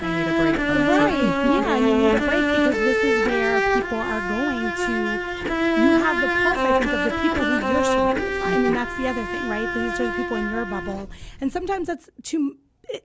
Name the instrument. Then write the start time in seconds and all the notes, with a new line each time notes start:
cello
0.00 E4
0.57 D4
1.08 C#4
1.63 A3
2.18 D4
2.72 A4
3.29 G4
3.81 F4
5.48 E4
6.00 F4
6.55 C4
6.84 D4
7.10 E4
7.38 D4
7.61 C4
8.18 G4
8.74 F4